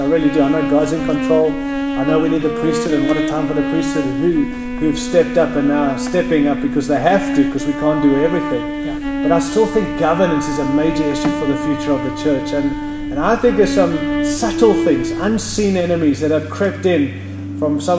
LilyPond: \new Staff \with { instrumentName = "viola" } { \time 4/4 \tempo 4 = 125 cis'2 c'4 cis'4~ | cis'4 ais4 dis'4 cis'4~ | cis'4 b2.~ | b2~ b8. cis'4 d'16~ |
d'2~ d'8. cis'4 d'16~ | d'1~ | d'1 | cis'4 d'4 e'2 | }